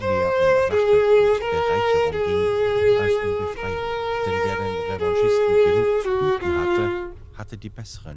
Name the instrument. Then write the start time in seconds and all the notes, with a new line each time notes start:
violin
0.00 C5
0.70 G#4
1.41 A#4
2.11 G#4
3.56 A#4
4.98 G#4
6.04 F#4
6.40 F4